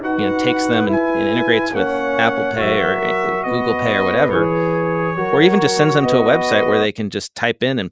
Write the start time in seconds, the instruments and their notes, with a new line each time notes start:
0.00 tuba D#4, trombone F#4, horn B4, trumpet F#5
0.85 trombone E4, tuba E4
0.91 trumpet G#5
1.72 tuba A#3, trombone C#4, horn C#5, trumpet F#5
2.56 tuba F#3, trombone F#4, horn A#4, trumpet E5
3.43 tuba B3, horn B4, trumpet D#5
4.29 tuba E3, trombone G#4, trumpet C#5
5.16 tuba F#3, trombone F#4, horn A#4
6.01 tuba B3, horn B4, trumpet D#5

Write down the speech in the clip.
you know takes them and, and integrates with Apple Pay or uh, Google Pay or whatever, or even just sends them to a website where they can just type in and